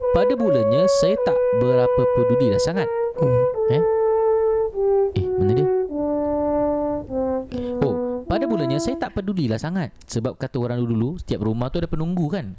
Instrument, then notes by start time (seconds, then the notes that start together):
horn
0.00 B4
0.38 C#5
1.16 B4
2.74 A#4
3.16 B4
3.54 A4
4.73 G4
5.14 F#4
5.89 D4
7.07 C4
7.51 B3
8.26 E4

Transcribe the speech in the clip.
Pada bulannya Saya tak berapa peduli dah sangat. Hmm. Eh? Eh mana dia? Oh pada bulannya saya tak pedulilah sangat. Sebab kata orang dulu Setiap rumah tu ada penunggu kan?